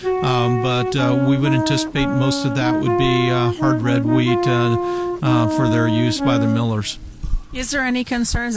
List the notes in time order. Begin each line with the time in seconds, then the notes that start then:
0.00 F#4
0.94 C#4
1.41 D#4
1.92 C#4
2.60 D#4
2.83 F4
3.56 D#4
3.81 C#4
4.04 D#4
4.23 F4
5.22 D#4
6.15 C#4